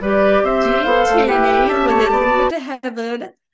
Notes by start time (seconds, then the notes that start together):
0.00 G3 G4 B4 D5
0.42 C4 C5 E5
0.84 B3 A4 F5
1.09 A3
1.25 E4 G4 B4 G5
1.68 C#4 E5 A5
1.89 A3 C#5
2.10 B3 D5
2.30 F#4